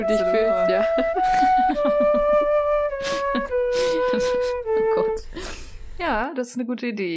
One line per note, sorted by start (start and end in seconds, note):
0.00 1.14 E5
1.14 1.72 F#5
1.74 2.89 D5
2.89 3.47 C#5
3.49 4.63 B4
4.63 5.22 A4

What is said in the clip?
du dich fühlst, ja. oh Gott. Ja, das ist eine gute Idee.